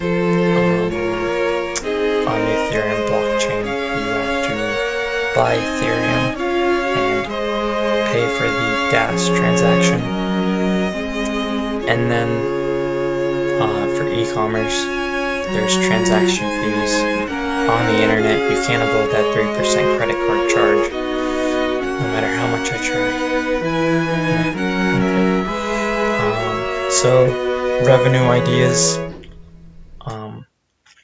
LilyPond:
<<
  \new Staff \with { instrumentName = "violin" } { \time 4/4 \tempo 4 = 66 c''4 cis''4 dis''2 | f''4 fis''4 gis''4 f''4 | dis''4 f''4 cis''4 dis''4~ | dis''4 cis''2. |
gis''4 ais''4 gis''4 fis''4 | f''4 dis''4 cis''4 dis''4 | fis''2 gis''4 fis''8 e''8~ | e''2 dis''4 cis''4 | }
  \new Staff \with { instrumentName = "violin" } { \time 4/4 a'4 ais'4 gis'8 ais'8 c''4 | cis''2 dis''4 cis''4 | c''4 cis''4 gis'4 ais'4 | gis'1 |
cis''2 c''4 ais'4 | gis'8 cis''4 c''8 ais'8 gis'8 fis'4~ | fis'4 b'2 ais'4 | b'4 cis''4 b'2 | }
  \new Staff \with { instrumentName = "viola" } { \time 4/4 f'2 dis'4 gis'4~ | gis'4 ais'4 dis'4 f'8 fis'8 | gis'2 cis'2 | c'4 f'2.~ |
f'4 fis'8 f'8 dis'4 cis'8 dis'8 | f'16 fis'16 gis'4 fis'8 f'4 dis'4 | cis'4 dis'4 e'8 dis'8 cis'4 | gis'4 fis'2 gis'4 | }
  \new Staff \with { instrumentName = "cello" } { \time 4/4 f4 ais4 c'4 gis4 | cis'4 ais4 c'4 cis'4 | gis4 cis'4 f4 fis4 | gis4 cis2. |
cis'4 fis4 gis4 ais8 c'8 | cis'4 gis4 ais4 b4 | ais4 b4 e4 fis4 | gis4 ais4 b4 e4 | }
>>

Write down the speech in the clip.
um, on the Ethereum blockchain, you have to buy Ethereum and pay for the gas transaction. And then uh, for e commerce, there's transaction fees on the internet. You can't avoid that 3% credit card charge no matter how much I try. Yeah, okay. Um, so revenue ideas. Um,